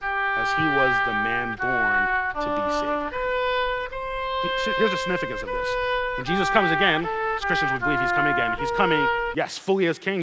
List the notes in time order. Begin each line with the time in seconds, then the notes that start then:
0.01 G4
1.58 F#4
2.33 D4
3.11 B4
3.91 C5
5.45 B4
6.25 G4
7.02 A4
7.40 G4
7.80 F4
8.57 A#4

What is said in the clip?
as he was the man born to be savior. Here's the significance of this. When Jesus comes again, as Christians, we believe he's coming again. He's coming, yes, fully as king.